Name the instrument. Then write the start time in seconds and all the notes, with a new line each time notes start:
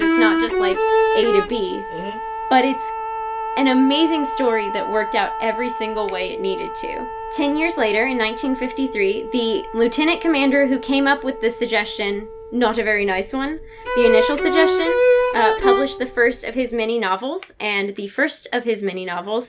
violin
0.00 E4
0.50 F#4
0.74 A4
1.24 G#4
1.49 A4
13.85 B4
14.38 F#4
14.84 B4
15.35 A4
15.62 G4